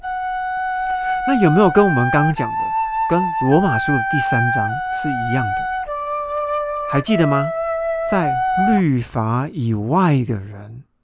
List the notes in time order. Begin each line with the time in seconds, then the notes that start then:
0.00 F#5
1.73 G5
2.35 A5
3.50 G5
4.68 F#5
5.86 D5
7.06 E5
8.20 F#5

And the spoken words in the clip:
那有没有跟我们刚刚讲的，跟罗马书的第三章是一样的？还记得吗？在律法以外的人，